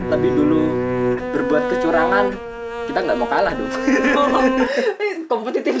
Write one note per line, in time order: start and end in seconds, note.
0.00 1.18 B2
1.19 2.32 B3
2.32 3.50 A#3
3.51 4.67 C4